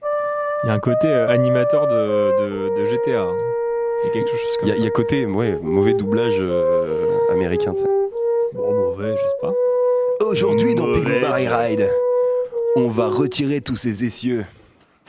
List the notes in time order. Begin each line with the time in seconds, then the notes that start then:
0.02 D5
0.85 D#5
1.26 D5
2.07 C5
2.51 A#4
5.40 G#4
5.63 G4
6.03 A#4
6.47 C5
6.87 A#4
7.49 G#4
7.69 G4
8.11 A#4
8.54 B4
9.00 C#5
9.38 B4
10.23 A#4
10.83 G#4
11.07 B4
11.25 C#5
11.47 A#4
11.66 B4
12.52 A#4
12.95 F#4